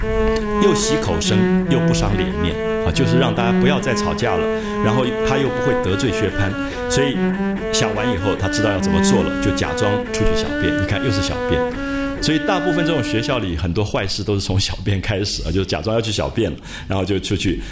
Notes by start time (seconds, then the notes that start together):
0.01 A3
0.42 G#3
0.82 A3
1.07 G#3
1.24 F#3
1.65 E3
2.11 F#3
2.30 G#3
2.51 A3
2.93 E3
3.36 F#3
3.79 G#3
4.22 A3
4.62 G#3
5.03 A3
5.45 B3
5.90 C#4
6.06 A3
6.31 D4
6.50 C#4
6.73 B3
7.13 F#3
7.35 G3
7.59 A3
7.96 B3
8.18 C#4
8.40 D4
8.79 G3
9.20 C#4
9.64 B3
10.07 A3
10.46 D4
10.91 C#4
11.31 B3
11.75 C#4
12.19 D4